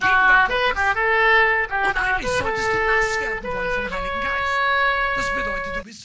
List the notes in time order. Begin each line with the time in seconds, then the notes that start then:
0.00 F#4
0.49 B4
0.75 G4
0.94 A4
1.69 G4
1.94 F#4
2.23 B4
2.43 A4
3.43 B4
3.90 C#5